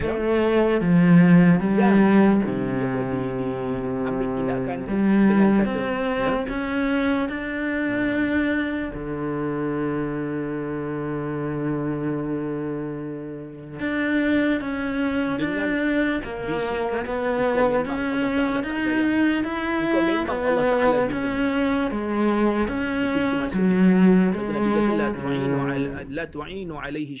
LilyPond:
\new Staff \with { instrumentName = "cello" } { \time 4/4 \tempo 4 = 74 a4 f4 g4 c4~ | c2 g4 c'4 | cis'4 d'2 d4~ | d1~ |
d4 d'4 cis'4 d'4 | ais4 b4 cis'4 dis'4 | e'4 b4 cis'4 gis4 | cis'4 fis4 gis4 cis4 | }